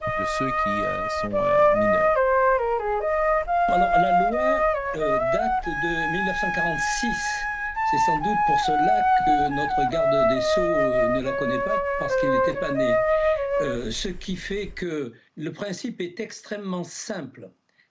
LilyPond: \new Staff \with { instrumentName = "flute" } { \time 4/4 \tempo 4 = 139 dis''2. d''4 | dis''4 c''4 ais'8 gis'8 dis''4 | f''2 dis''4 cis''8 dis''8 | e''8 fis''8 gis''2.~ |
gis''2 a''4 gis''4 | fis''2 gis''8 fis''8 e''4 | dis''2 cis''2 | c''4 cis''8 dis''4. cis''4 | }